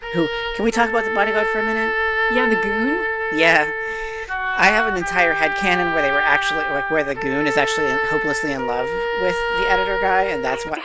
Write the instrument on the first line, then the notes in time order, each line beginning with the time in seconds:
oboe
0.02 A#4
0.72 A4
4.27 F#4
4.99 G4
7.15 A4
8.57 A#4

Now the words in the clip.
Who can we talk about the bodyguard for a minute? Yeah, the goon. Yeah, I have an entire headcanon where they were actually like where the goon is actually hopelessly in love with the editor guy, and that's I, why.